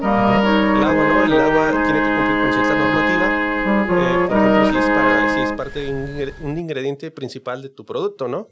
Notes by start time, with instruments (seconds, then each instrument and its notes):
0.00 bassoon G3, clarinet A#3, oboe A#4, flute D#5
0.43 clarinet D#4, flute C#5
0.84 bassoon G#3, oboe G#4, flute C5
1.29 bassoon D#3, oboe G4, flute A#4
1.71 bassoon G#3, oboe G#4, flute C5
3.64 bassoon G3
3.85 bassoon F3, clarinet F4, flute C#5
4.28 bassoon G3, clarinet D#4, oboe A#4, flute D#5
4.72 bassoon G#3, oboe G#4, flute C5